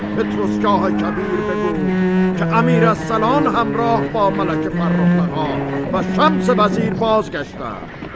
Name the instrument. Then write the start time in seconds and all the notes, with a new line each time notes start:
cello
0.00 G#2
1.16 G#3
1.75 F#3
2.36 E3
2.96 D#3
3.51 C#3
4.11 D#3
4.72 F3
5.28 C#3
5.87 F#3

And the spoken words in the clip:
پتروس شاه کبیر بگو. که امیر همراه با ملک فرخلقا و شمس وزیر بازگشتند